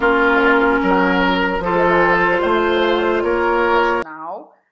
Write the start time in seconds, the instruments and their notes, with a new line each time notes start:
0.00 bassoon A#3, clarinet C#4, oboe F4, flute A#4
0.82 bassoon F#3, oboe A#4
1.59 bassoon F3, clarinet F4, oboe A4, flute C5
2.41 bassoon A3, oboe C5
3.22 bassoon A#3, oboe A#4, flute C#5